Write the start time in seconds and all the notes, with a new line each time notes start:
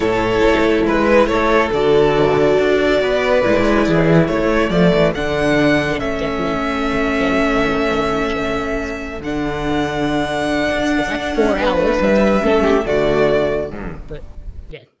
0.00 A2 E4 A4 C#5
0.46 A3
0.85 G#3 B4
1.26 A3 A4 C#5
1.72 D3 F#4 D5
2.58 D4
3.01 B3 B4
3.43 G#3 E4
3.87 E3 G#4
4.27 A3 A4 C#5
4.70 F3 A3 D5
4.94 E3
5.14 D3 D4 F#5
5.98 A3 C#4 E5
9.19 D3 D4 F#5
10.70 D4
11.35 C#4
11.58 B3 B4
11.77 A3
12.00 G3 E5
12.41 A3 C#4 A4
12.63 G4
12.84 D3 A3 F#4 D5